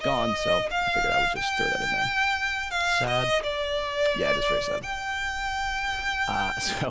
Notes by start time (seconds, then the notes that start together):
0.00 D#5
0.70 F5
1.35 G5
2.71 F5
3.07 D#5
3.43 D5
4.82 G5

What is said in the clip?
gone. So I figured I would just throw that in there. Sad. Yeah, it is very sad. Uh, so